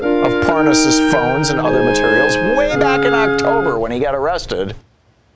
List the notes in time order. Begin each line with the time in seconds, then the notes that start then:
0.00 D4 F4 A#4 F5
0.55 D#4 G5
1.08 D#3
1.62 G#3 C5 G#5
2.69 C#3 C#4 G#4 F5